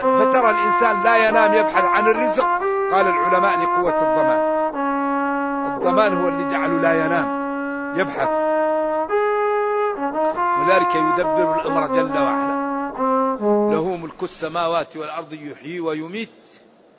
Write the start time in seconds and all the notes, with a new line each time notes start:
0.01 C4
0.40 F4
1.30 D#4
1.73 F4
2.15 D#4
2.40 F4
2.60 G4
2.98 F4
3.87 D#4
4.73 C#4
5.82 C4
6.03 C#4
8.22 D#4
9.09 G#4
9.96 C#4
10.13 D#4
10.35 F4
11.21 D#4
11.66 C#4
11.87 C4
12.07 C#4
12.96 C4
13.39 G#3